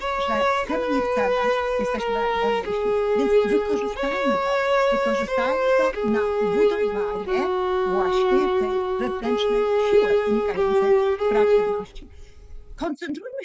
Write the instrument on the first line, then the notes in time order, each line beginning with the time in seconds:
violin
0.00 C#5
0.68 B4
1.98 A#4
2.64 G#4
3.96 C#5
5.27 C5
5.94 G#4
7.26 F#4
9.22 G#4
10.56 G4
11.18 G#4